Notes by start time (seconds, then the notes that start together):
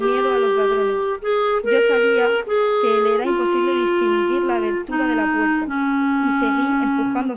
0.00 G4
1.21 G#4
1.63 A#4
2.46 G#4
3.23 F4
4.88 D#4
5.66 C#4